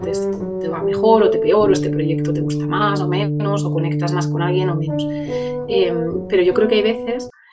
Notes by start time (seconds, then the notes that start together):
0.00 G3
0.39 F#3
0.80 G3
1.19 A3
1.60 D3
4.87 D4
5.28 B3
5.70 A#3
6.11 F#3
6.49 B3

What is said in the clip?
Te, te va mejor o te peor, o este proyecto te gusta más o menos, o conectas más con alguien o menos. Em, pero yo creo que hay veces,